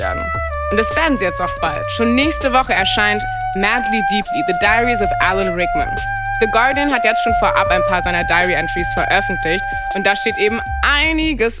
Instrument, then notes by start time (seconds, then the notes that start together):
flute
0.01 E5
0.50 D5
1.04 C#5
1.57 D5
2.65 F#5
3.70 G5
4.26 F5
5.29 E5
5.59 F5
5.84 G5
6.91 F5
7.42 D5
7.96 G5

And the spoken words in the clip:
werden. Und das werden sie jetzt auch bald. Schon nächste Woche erscheint Madly Deeply, The Diaries of Alan Rickman. The Guardian hat jetzt schon vorab ein paar seiner Diary-Entries veröffentlicht und da steht eben einiges